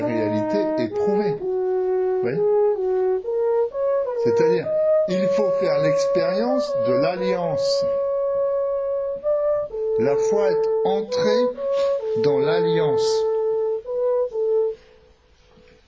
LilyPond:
\new Staff \with { instrumentName = "horn" } { \time 4/4 \tempo 4 = 130 dis'2 gis'4 fis'4~ | fis'4 gis'4 fis'4 ais'4 | cis''8. b'16 ais'4 dis''4 cis''4~ | cis''2 d''8 cis''4 b'8 |
cis''1 | d''4 a'2. | b'4 cis''4 a'2~ | a'2 b'4 a'4 | }